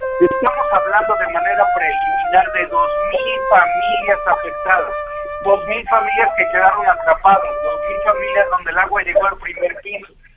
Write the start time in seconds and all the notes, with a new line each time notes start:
0.00 C5
0.43 D5
0.88 E5
1.35 F5
1.79 G5
2.23 F5
2.44 D#5
2.69 D5
3.16 C5
3.58 F5
4.00 D5
5.86 G5
6.28 E5
6.75 F5
6.94 E5
7.23 D5
8.11 C5